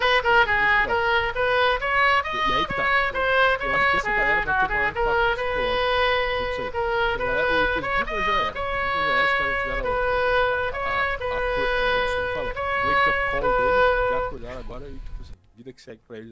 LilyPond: \new Staff \with { instrumentName = "oboe" } { \time 4/4 \tempo 4 = 134 b'8 ais'8 gis'4 ais'4 b'4 | cis''4 dis''4 cis''4 c''4 | cis''4 gis'4 fis'8 gis'8 ais'4 | b'2. ais'4 |
b'4. cis''8 dis''4 cis''4~ | cis''2 b'2 | cis''4 b'2. | cis''2 b'2 | }